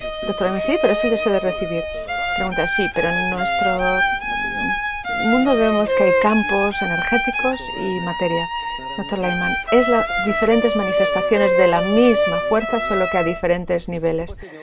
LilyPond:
\new Staff \with { instrumentName = "violin" } { \time 4/4 \tempo 4 = 143 dis''1~ | dis''4 f''4 g''4 gis''4 | f''4 g''4 gis''2 | f''4 dis''4 c''4 gis''4 |
g''4. gis''8 ais''2~ | ais''2 g''4 e''4 | f''8 e''8 d''2 c''4 | d''2 e''2 | }